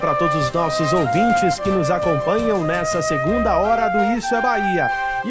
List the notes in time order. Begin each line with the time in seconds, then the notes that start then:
0.00 D5
0.53 D#5
1.04 F5
1.57 D5
2.59 D#5
3.63 F5
4.22 G5